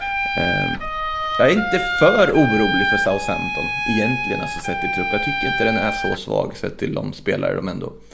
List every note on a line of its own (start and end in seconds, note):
0.00 0.77 G5
0.80 1.55 D#5
1.55 2.32 F5
2.34 3.08 G5
3.08 4.62 G#5
4.63 6.17 G5